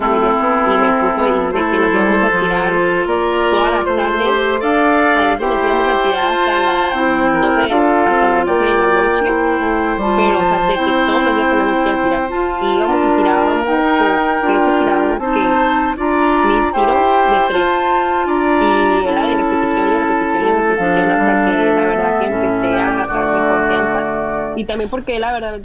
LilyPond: <<
  \new Staff \with { instrumentName = "flute" } { \time 4/4 \tempo 4 = 78 a'2 c''2 | d''4 c''4 f''4 g''4 | a''4 g''4 f''4 g''4~ | g''4 a''4 g''2 |
a''4.~ a''16 g''2 a''16~ | a''8. ais''4 g''4 a''4 ais''16~ | ais''8. a''2~ a''16 f''4 | e''4.~ e''16 d''2~ d''16 | }
  \new Staff \with { instrumentName = "oboe" } { \time 4/4 e'2 a'2 | ais'4 c''4 d''4 c''4~ | c''4. ais'8 a'4 d''4 | c''1~ |
c''8. ais'2. c''16~ | c''8. d''4 c''2 d''16~ | d''8. a'2.~ a'16~ | a'4. g'8 fis'2 | }
  \new Staff \with { instrumentName = "clarinet" } { \time 4/4 c'2 e'4 f'4~ | f'4. g'8 a'4 g'4 | f'4 e'4 f'2 | e'4 f'4 e'2 |
f'4.~ f'16 dis'4 f'4 dis'16~ | dis'8. f'4 g'4 f'4~ f'16~ | f'8. e'2~ e'16 d'4~ | d'8 b8 cis'4 a2 | }
  \new Staff \with { instrumentName = "bassoon" } { \time 4/4 a8 b8 c'8 b8 a8 g8 f4 | ais4 a4 d'4 e'4 | f'4 c'4 d'8 c'8 ais4~ | ais8 a8 g8 f8 c'2 |
f'8. d'4 dis'4 d'4 c'16~ | c'8. d'4 e'4 f'4 d'16~ | d'8. cis'4.~ cis'16 a8 f8 g8 | a4 a,4 d2 | }
>>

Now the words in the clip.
Valeria. Y me puso, y de que nos íbamos a tirar todas las tardes, a veces nos íbamos a tirar hasta las 12, hasta las 12 de la noche, pero, o sea, de que todos los días tenemos que ir a tirar. Y íbamos y tirábamos, con, creo que tirábamos que mil tiros de tres. Y era de repetición y repetición y repetición hasta que la verdad que empecé a agarrarme confianza. Y también porque la verdad